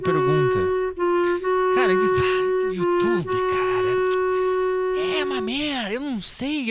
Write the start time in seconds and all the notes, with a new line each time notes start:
0.00 F#4
0.96 F4
1.40 F#4
2.75 F4
3.24 F#4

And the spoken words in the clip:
pergunta. Cara, que YouTube, cara. É uma merda. Eu não sei,